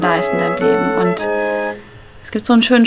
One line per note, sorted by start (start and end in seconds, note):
0.00 0.30 C#4
0.00 0.58 G#4
0.00 1.19 C#5
0.00 0.60 E5
0.31 0.60 B3
0.60 1.18 A3
0.60 1.17 A4
0.60 1.03 F#5
1.04 1.18 E5
1.17 1.76 G#3
1.17 1.76 D#4
1.17 1.78 C5
1.17 1.76 G#5